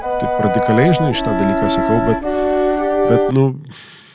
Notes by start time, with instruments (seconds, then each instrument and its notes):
0.00 bassoon B3, viola B4, horn D#5, flute F#5
1.09 bassoon C#4, viola E4, horn E5, flute A5
2.20 bassoon D4, viola F#4, horn D5, flute F#5
2.78 viola G4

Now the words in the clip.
taip radikaliai, žinai, šitą dalyką sakau, bet, bet nu,